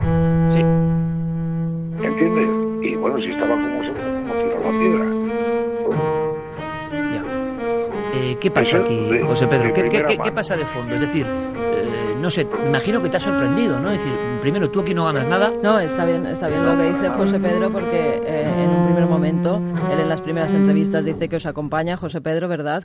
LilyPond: \new Staff \with { instrumentName = "double bass" } { \time 4/4 \tempo 4 = 91 e2. a4~ | a4 d'4 c'8 ais8 a4 | ais4 dis4 dis'8 d'8 c'8 ais8 | gis4 ais4 dis2 |
dis'8 d'8 c'8 ais8 gis4 ais8 c'8 | cis'4 gis2 ais4 | c'4 cis'4 g8 a8 ais4 | f2 fis4 g4 | }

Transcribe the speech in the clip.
Sí. ¿Entiendes? Y bueno, si estaba con nosotros, ¿cómo tiró la piedra? Ya. Eh, ¿Qué pasa aquí, José Pedro? ¿Qué, pasa de fondo? Es decir, eh, no sé, me imagino que te ha sorprendido, ¿no? Es decir, primero, tú aquí no ganas nada. No, está bien, está bien lo que dice José Pedro, porque eh, en un primer momento, él en las primeras entrevistas dice que os acompaña, José Pedro, ¿verdad?